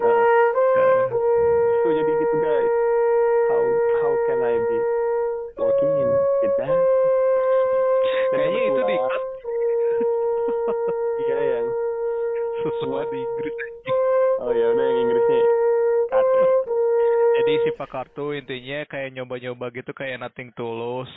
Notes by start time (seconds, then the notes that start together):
0.00 A#4
0.54 C5
1.11 A#4
5.57 C#5
6.66 C5
9.44 A#4
13.85 C5
14.46 A#4
16.11 C5
16.67 A#4